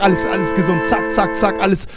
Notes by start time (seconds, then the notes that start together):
0.00 A3 E4 A4 C5